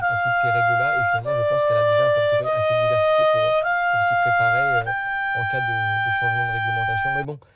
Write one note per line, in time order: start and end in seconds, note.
0.00 1.20 F5
1.24 2.43 D5
2.43 3.63 D#5
3.63 4.83 F5
4.84 7.24 G5